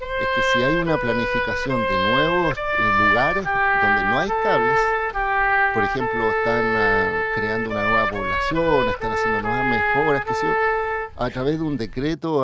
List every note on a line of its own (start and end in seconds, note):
0.00 0.85 C5
0.85 1.68 B4
1.68 2.54 C5
2.56 3.41 D5
3.44 4.27 G4
4.27 5.13 A4
5.13 5.98 G4
5.98 7.69 A4
7.69 8.12 D5
8.14 8.54 C#5
8.54 8.97 B4
9.00 9.42 A4
9.42 10.25 G#4
10.25 11.11 A4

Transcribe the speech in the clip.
es que si hay una planificación de nuevos eh, lugares donde no hay cables, por ejemplo, están ah, creando una nueva población, están haciendo nuevas mejoras, que sé yo, a través de un decreto